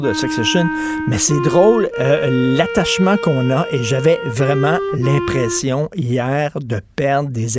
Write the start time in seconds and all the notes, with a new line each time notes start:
0.00 D#4
1.26 F4
1.90 A#4
4.36 G4
4.99 F4